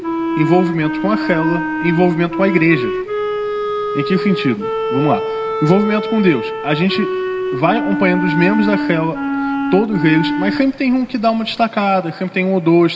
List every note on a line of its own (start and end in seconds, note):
0.00 0.76 E4
0.77 2.28 D#4
2.28 2.66 E4
2.66 3.04 F#4
3.04 4.56 G#4
4.59 6.86 A4
6.86 7.62 F#4
7.63 9.10 D4
9.10 9.86 C#4
9.88 10.64 D4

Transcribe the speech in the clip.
envolvimento com a célula, envolvimento com a igreja. Em que sentido? Vamos lá. Envolvimento com Deus. A gente vai acompanhando os membros da célula, todos eles, mas sempre tem um que dá uma destacada, sempre tem um ou dois,